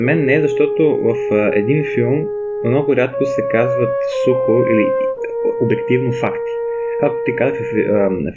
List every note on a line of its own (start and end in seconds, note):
0.00 3.09 G#4
3.09 4.11 C#5
4.11 5.14 C5
5.17 8.27 A#4